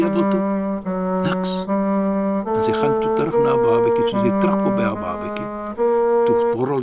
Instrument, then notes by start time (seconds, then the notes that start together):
bassoon
0.00 G3
0.84 F#3
1.66 G3
2.44 A3
3.31 A#3
4.11 G3
4.93 G#3
5.76 A#3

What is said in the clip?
heuwel toe. Niks. En sy gaan toe terug na haar babatjie, soos sy terugkom by haar babatjie. Toe borrel